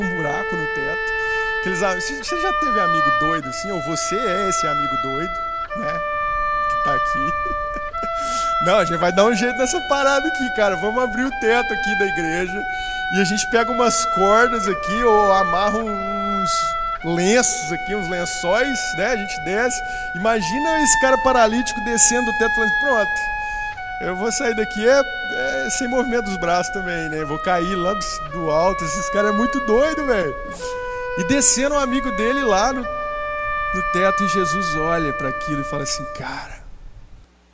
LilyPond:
\new Staff \with { instrumentName = "oboe" } { \time 4/4 \tempo 4 = 53 a'2 d''4 e''4~ | e''4 d''2 e''4 | fis''2 g''4 fis''4 | e''4 d''4 e''4 fis''4~ |
fis''2 a''4 gis''4~ | gis''4 fis''2. | dis''4 cis''2 b'4 | cis''4 d''2. | }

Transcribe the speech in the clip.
um buraco no teto. Aqueles, você já teve amigo doido assim, ou você é esse amigo doido, né? Que está aqui. Não, a gente vai dar um jeito nessa parada aqui, cara. Vamos abrir o teto aqui da igreja e a gente pega umas cordas aqui, ou amarra uns lenços aqui, uns lençóis, né? A gente desce. Imagina esse cara paralítico descendo o teto, falando: pronto, eu vou sair daqui é, é, sem movimento dos braços também, né? Vou cair lá do, do alto. Esses caras é muito doido, velho. E descendo um amigo dele lá no, no teto, e Jesus olha para aquilo e fala assim: cara,